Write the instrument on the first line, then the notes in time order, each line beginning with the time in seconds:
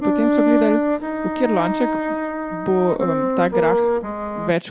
bassoon
0.00 D4
1.00 D#4
2.98 C4
3.50 A#3
4.01 G#3